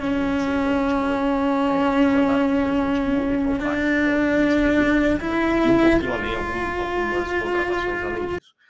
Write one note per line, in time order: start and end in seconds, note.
0.00 3.60 C#4
3.60 5.20 D4
5.20 6.00 E4
6.01 8.39 F4